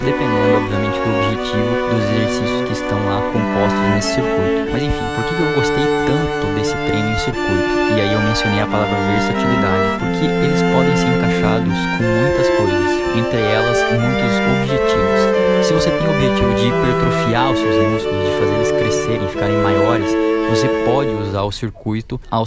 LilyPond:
<<
  \new Staff \with { instrumentName = "violin" } { \time 4/4 \tempo 4 = 90 b'4 cis''4 d''2~ | d''4 e''2 fis''4~ | fis''2 f''4 a''4 | g''4 f''4 e''4 f''4~ |
f''4. g''8 a''2 | g''4 f''4 e''4 d''4~ | d''4 e''4 cis''4 d''4~ | d''4 e''4 cis''2 | }
  \new Staff \with { instrumentName = "violin" } { \time 4/4 fis'1~ | fis'4 b'4 a'2~ | a'2. d''4~ | d''4 ais'2 a'4~ |
a'4. ais'8 c''4 d''4~ | d''2 c''2 | b'2 a'2~ | a'4 b'4 a'2 | }
  \new Staff \with { instrumentName = "viola" } { \time 4/4 d'4 cis'4 b2 | d'2 cis'4 d'4~ | d'2. f'4 | d'2 c'8 ais8 c'4~ |
c'2 f'2 | g'4 ais'4 a'2 | g'2 e'4 fis'4~ | fis'4 e'2. | }
  \new Staff \with { instrumentName = "cello" } { \time 4/4 b4 ais4 b4 b,4 | b4 g4 a4 d4~ | d2. d'4 | ais4 g2 f4~ |
f2 f'8 e'8 d'8 c'8 | ais8 a8 g4 a8 g8 fis8 d8 | g4 e4 a4 d4~ | d4 gis4 a2 | }
>>